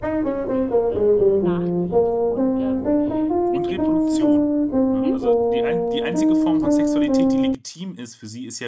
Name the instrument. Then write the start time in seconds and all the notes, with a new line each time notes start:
tuba
0.02 D#4
0.24 C#4
0.48 C4
0.70 A#3
0.94 G#3
1.19 G3
1.42 F3
1.91 A#3
2.36 C4
2.85 D4
3.09 D#4
3.29 F4
3.78 D#4
4.21 D4
4.72 C4
5.22 A#3
6.13 D#4
6.63 D4
7.07 C4